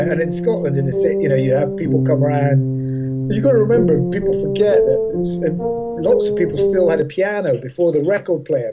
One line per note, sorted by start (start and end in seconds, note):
0.00 0.91 F3
0.91 1.84 G3
1.84 3.72 C3
3.73 4.20 F3
4.20 4.67 G3
4.69 5.12 A3
5.12 5.59 F3
5.59 6.05 A#3
6.05 6.52 G#3
6.56 7.02 G3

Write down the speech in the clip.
And in Scotland, in the city, you know, you have people come around. You've got to remember, people forget that uh, lots of people still had a piano before the record player.